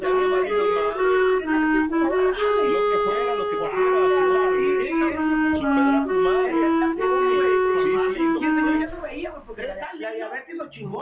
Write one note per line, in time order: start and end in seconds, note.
0.00 0.46 F#4
0.46 0.92 G#4
0.95 1.41 F#4
1.42 1.89 D#4
1.89 2.09 E4
2.09 2.32 F#4
2.36 3.72 G#4
3.72 4.87 F#4
4.87 5.11 E4
5.13 5.59 D#4
5.59 6.05 C#4
6.05 6.48 F#4
6.48 6.94 E4
6.97 8.13 F#4
8.15 8.38 E4
8.38 8.84 D#4